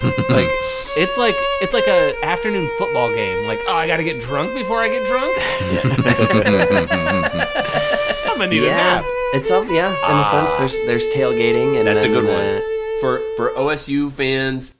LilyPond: \new Staff \with { instrumentName = "violin" } { \time 4/4 \tempo 4 = 140 c''2 cis''2 | c''4 ais'2.~ | ais'2 c''2~ | c''2 cis''4 b'4 |
cis''4 d''2. | cis''4 b'4 a'8 b'8 cis''4 | b'4 a'2.~ | a'1 | }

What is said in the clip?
like it's like it's like a afternoon football game. Like, oh, I got to get drunk before I get drunk. I'm gonna need a nap. it's all yeah. In a sense, there's there's tailgating, and That's then, a good one uh, for for OSU fans.